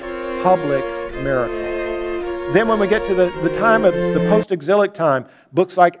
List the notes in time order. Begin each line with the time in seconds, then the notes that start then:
0.00 C4 F4 A#4 C#5
0.53 A#3
1.09 A3 F4 C5 D#5
2.21 A#3 A#4 C#5
3.32 D#3 F#4 C5
3.88 F3 F4 A4
4.17 D#4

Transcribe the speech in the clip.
public miracle. Then, when we get to the, the time of the post exilic time, books like